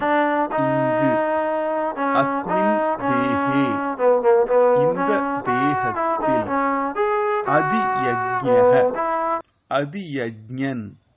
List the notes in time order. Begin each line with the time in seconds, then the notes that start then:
0.00 D4
0.51 D#4
1.95 C#4
2.49 D#4
2.99 C#4
3.97 B3
4.21 A#3
4.47 B3
4.94 C#4
5.46 F#4
5.95 E4
6.21 D#4
6.46 C#4
6.95 G#4
7.45 F#4
8.44 B3
8.94 E4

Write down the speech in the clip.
இங்கு அஸ்மின் தேஹே இந்த தேகத்தில் அதியஜ்ஞக அதியஜ்ஞன்